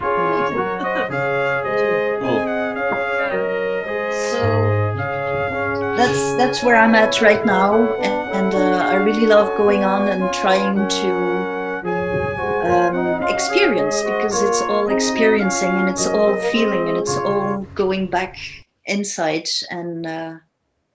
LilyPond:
<<
  \new Staff \with { instrumentName = "trumpet" } { \time 4/4 \tempo 4 = 109 cis''4. dis''8 f''4 dis''4 | gis''8 fis''8 f''4 dis''2~ | dis''4 f''4. fis''8 gis''4~ | gis''4 fis''8 f''8 fis''2 |
f''8 fis''8 gis''2~ gis''8 fis''8~ | fis''4. gis''2 fis''8 | f''4 dis''4 cis''4 dis''4 | f''4 dis''2 cis''4 | }
  \new Staff \with { instrumentName = "horn" } { \time 4/4 gis'4 ais'8 c''8 cis''4 c''4 | dis''4 cis''2 c''4~ | c''4 cis''4 gis'2 | cis''4. b'8 cis''8 b'8 a'4 |
gis'8 a'4 d''4 cis''8 b'8 ais'8~ | ais'4. cis''4 c''8 cis''8 dis''8~ | dis''8 cis''4 c''8 ais'4 gis'8 fis'8 | f'4 ais'4 gis'2 | }
  \new Staff \with { instrumentName = "trombone" } { \time 4/4 f'4 fis'4 gis'2~ | gis'2 ais'4 gis'4~ | gis'2 cis'2 | e'2~ e'8 d'8 e'8 fis'8~ |
fis'2~ fis'8 f'4 cis'8~ | cis'4. gis'4 fis'8 f'8 dis'8 | f'16 fis'16 gis'4 fis'8 f'4 dis'4 | cis'4. c'16 ais16 c'4 f'4 | }
  \new Staff \with { instrumentName = "tuba" } { \time 4/4 cis'4 fis4 cis4 gis4 | c'4 cis'4 fis4 gis4 | gis,4 cis4 cis'4 cis4 | cis'8 b8 a8 gis8 a8 b8 cis'8 d'8~ |
d'4 cis'8 b4 cis'4 fis8~ | fis4. f8 fis8 gis8 ais8 c'8 | cis'4 gis4 ais4 c'4 | cis'4 fis4 gis4 cis4 | }
>>